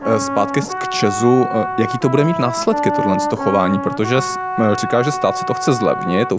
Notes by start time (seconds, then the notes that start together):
0.00 C#4
0.68 F#4
2.01 E4
2.68 D4
3.35 C#4
4.02 F#4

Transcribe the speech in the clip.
zpátky k Česu, eh, jaký to bude mít následky, tohle to chování, protože říká, že stát si to chce zlevnit tou